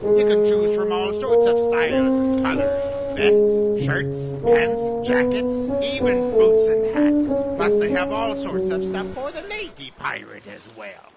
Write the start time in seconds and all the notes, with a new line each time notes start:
0.02 G#3
1.26 A#3
1.89 C4
2.54 C#4
3.17 G#3
3.79 C#3
4.43 A#3
5.06 B3
5.68 C#4
6.00 B3
6.32 A3
6.94 D4
7.28 C#4
7.58 G#3
7.89 C#4
8.51 F#3